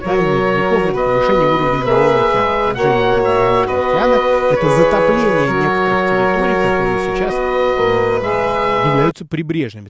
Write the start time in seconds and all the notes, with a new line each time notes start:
0.00 F#3 F#4 A#4 C#5
0.93 B3 B4 D#5
1.84 A#3 G#4 E5
2.32 G#3
2.74 A#3 F#4 C#5 F#5
3.24 E5
3.66 B3 B4 D#5
4.55 E3 G#4 C#5
5.46 F#3 F#4 A#4
7.28 B3 B4 D#5
7.76 A#3
8.20 G#3 G#4 E5